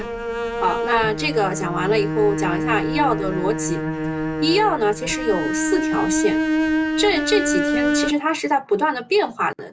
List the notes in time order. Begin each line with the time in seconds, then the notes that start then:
0.00 A#3
1.03 D#3
5.08 D#4
7.12 D4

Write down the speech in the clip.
好，那这个讲完了以后，讲一下医药的逻辑。医药呢，其实有四条线。这这几天其实它是在不断的变化的。